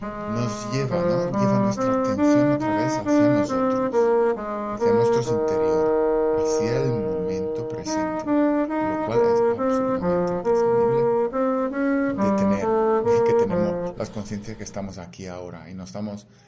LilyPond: \new Staff \with { instrumentName = "bassoon" } { \time 4/4 \tempo 4 = 138 gis2 f4 g4 | c'4 d'4 dis'4 d'4 | c'4 ais4 gis4 ais4 | dis1~ |
dis2 dis'4 d'4 | dis'4 ais4 c'4 f4 | ais2 c'4 cis'4 | g4 a4 ais4 f4 | }